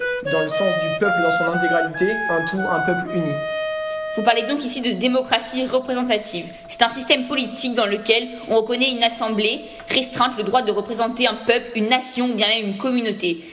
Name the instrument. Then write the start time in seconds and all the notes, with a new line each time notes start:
clarinet
0.00 B4
0.25 C#5
0.50 D#5
1.02 F5
1.51 F#5
1.93 G#5
2.56 F#5
3.05 D#5
4.55 E5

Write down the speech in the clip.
dans le sens du peuple dans son intégralité, un tout, un peuple uni. Vous parlez donc ici de démocratie représentative. C'est un système politique dans lequel on reconnaît une assemblée restreinte le droit de représenter un peuple, une nation ou bien même une communauté.